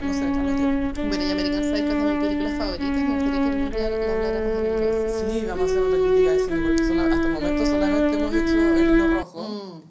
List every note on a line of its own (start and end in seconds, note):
0.00 0.92 C#4
0.95 2.78 D4
2.78 3.70 C#4
3.72 5.55 A3
5.55 6.47 F#4
6.49 7.39 E4
7.39 8.31 D4
8.31 9.23 E4